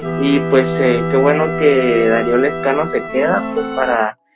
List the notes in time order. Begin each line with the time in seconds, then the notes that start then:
0.00 E3 B3 G4 E5
3.08 A3 C4 A4
3.56 F#5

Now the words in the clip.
y pues eh, qué bueno que Darío Lescano se queda pues para,